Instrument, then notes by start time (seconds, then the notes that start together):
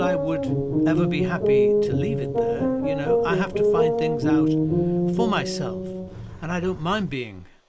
tuba
0.00 C#4
0.47 C#3
0.72 D#3
0.95 F3
1.18 F#3
1.41 G#3
1.90 C#3
2.34 A#3
2.59 C4
2.81 C#4
3.05 A#3
3.28 F#3
3.53 G#3
3.74 A#3
4.22 D#3
4.70 F3
5.15 F#3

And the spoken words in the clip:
I would ever be happy to leave it there, you know, I have to find things out for myself, and I don't mind being